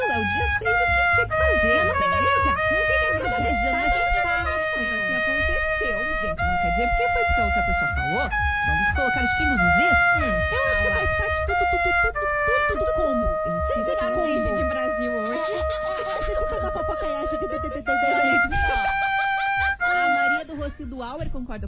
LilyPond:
\new Staff \with { instrumentName = "trumpet" } { \time 4/4 \tempo 4 = 94 gis''4 f''4 dis''4 cis''4 | dis''4 f''2 dis''4~ | dis''2 f''2~ | f''8 fis''8 gis''4 fis''4 f''4 |
dis''2 f''4 d''4 | dis''1~ | dis''1 | f''4 g''2 f''4 | }